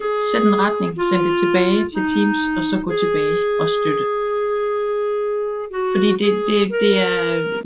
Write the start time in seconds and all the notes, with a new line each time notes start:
0.00 G#4
0.95 F4
1.91 D#4
2.86 G#4
5.70 F#4
6.19 G#4
6.69 A#4